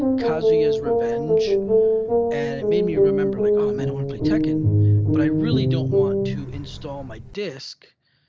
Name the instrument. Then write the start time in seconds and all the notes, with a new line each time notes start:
tuba
0.00 C4
0.21 A#3
0.41 A3
0.85 A#3
1.27 A3
1.46 G3
1.67 A3
2.08 A#3
2.61 G#3
2.95 G3
3.36 G#3
3.77 C#3
4.21 D#3
4.62 G#2
5.07 D#3
5.51 C3
5.90 G3